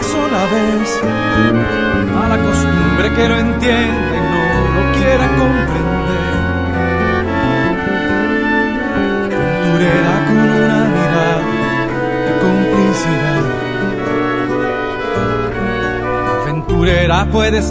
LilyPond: <<
  \new Staff \with { instrumentName = "oboe" } { \time 4/4 \tempo 4 = 116 dis''2 gis''4 fis''4 | f''2. fis''8 gis''8 | a''4 gis''2 fis''4~ | fis''4. g''8 a''4 fis''4 |
a''4 fis''4 g''2 | fis''4 gis''4 a''4 fis''4~ | fis''4 gis''4 fis''4 e''4 | dis''4 e''4 fis''4 d''4 | }
  \new Staff \with { instrumentName = "oboe" } { \time 4/4 c''4. cis''8 dis''4 c''4 | cis''2. a'8 b'8 | cis''2~ cis''8 b'8 ais'4~ | ais'4 d''4 a'2~ |
a'2 b'4 a'4~ | a'4 b'4 cis''4 b'4~ | b'2. cis''4 | b'2 cis''4 b'4 | }
  \new Staff \with { instrumentName = "cello" } { \time 4/4 gis'2 dis'4 gis'4~ | gis'2. fis'4~ | fis'2 f'4 cis'4~ | cis'4 fis'4 e'4 d'4~ |
d'4. cis'8 d'4 e'4 | d'2 e'4 dis'4~ | dis'4 e'4 fis'2~ | fis'4 gis'4 fis'2 | }
  \new Staff \with { instrumentName = "double bass" } { \time 4/4 gis4. ais8 c'4 gis4 | cis'2. d'4 | cis'8 b8 cis'4 cis4 fis4~ | fis4 b4 cis'4 d'4~ |
d'4 cis'4 b4 cis'4 | d'4 b4 a4 b4~ | b4 e'4 dis'4 ais4 | b4 ais8 gis8 ais4 b4 | }
>>